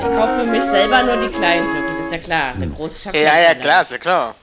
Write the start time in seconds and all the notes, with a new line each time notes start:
0.00 A#3 C#4 A#4 F#5
0.22 C4 D#4
0.43 C#4 F4 G#4 F5
0.54 F#4
0.66 G#4 C#5
0.86 G#3 D#5
1.07 F#4 C5
1.30 C#3 E4 G#4 C#5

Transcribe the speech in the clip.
Ich kaufe für mich selber nur die kleinen, Dirkie, das ist ja klar. Eine hm. große Ja, ja, klar, ist ja klar.